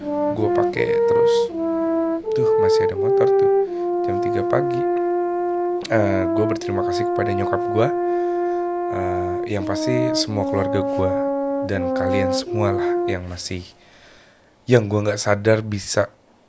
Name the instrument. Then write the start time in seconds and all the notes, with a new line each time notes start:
horn
0.00 D4
0.36 F4
0.75 A#4
1.48 E4
2.23 A4
2.94 G4
3.66 F4
5.86 E4
6.59 F4
9.55 D#4
10.26 C#4
11.71 C4
12.46 F4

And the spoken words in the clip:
gue pakai terus. Tuh masih ada motor tuh, jam 3 pagi. Eh, gue berterima kasih kepada nyokap gue, eh, yang pasti semua keluarga gue dan kalian semua lah yang masih, yang gue nggak sadar bisa